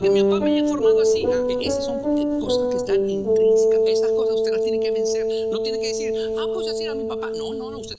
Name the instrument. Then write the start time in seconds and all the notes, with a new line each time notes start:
tuba
0.00 G3
0.40 D4
0.79 A3
1.23 B3
1.65 C#4
2.03 D4
2.47 B3
2.87 G3
3.24 A3